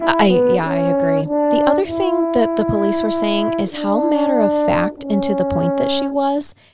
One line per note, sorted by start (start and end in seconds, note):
0.00 0.28 E4
0.28 0.59 B3
0.63 1.24 C#4
1.24 1.84 D4
1.84 3.69 E4
3.71 4.95 D4
4.97 6.16 C#4